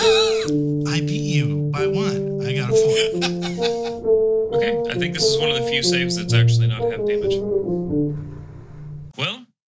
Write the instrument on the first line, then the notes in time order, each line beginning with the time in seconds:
tuba
0.00 A3
0.44 D3
1.76 G3
2.68 A3
3.12 F3
3.57 A#3
4.03 A3
4.50 A#3
4.94 F3
5.19 A3
5.38 A#3
5.83 F3
6.28 A#2
6.79 A#3
6.97 G#3
7.22 G3
7.40 G#3
7.51 G3
7.65 F3
7.88 D3